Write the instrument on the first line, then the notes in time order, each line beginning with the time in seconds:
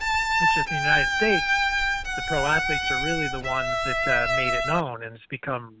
violin
0.00 A5
0.66 G5
2.04 F#5
3.44 E5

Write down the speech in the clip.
It's just in the United States, the pro athletes are really the ones that uh, made it known, and it's become